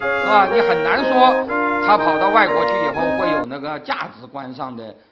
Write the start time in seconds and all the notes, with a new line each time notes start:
0.00 C#4 G#4 C#5 F5
0.21 C4
0.45 A#3 A#4 G5
0.96 D#4 C5 G#5
1.03 C4
1.45 D4 F4 A#4 F5
1.96 D#4 G5
2.45 A#3 F4 D5 A#5
2.93 C4 D#4 D#5 G#5
3.20 D4 F4